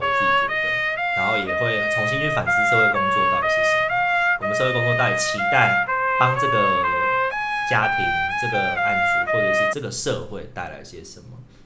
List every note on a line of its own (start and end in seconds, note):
0.00 0.48 C#5
0.48 0.96 D#5
0.96 1.45 F5
1.46 2.44 D#5
2.45 2.94 F5
2.94 3.41 C#5
3.41 3.89 D#5
3.89 4.38 F5
4.41 5.37 D#5
5.37 5.86 F5
5.87 6.35 C5
6.35 6.83 C#5
6.83 7.31 C5
7.31 7.79 G#5
7.82 8.29 G5
8.29 8.53 G#5
8.53 8.76 G5
8.76 9.25 F5
9.26 9.73 D#5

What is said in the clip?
我自己觉得，然后也会重新去反思社会工作到底是什么。我们社会工作到底期待帮这个。家庭这个案主，或者是这个社会带来些什么？